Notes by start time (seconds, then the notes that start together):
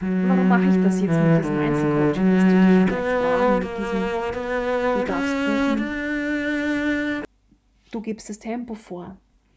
0.01 F#3
1.06 E3
1.43 D3
2.15 F#3
2.89 B3
3.61 A#3
4.33 B3
5.08 C#4
5.77 D4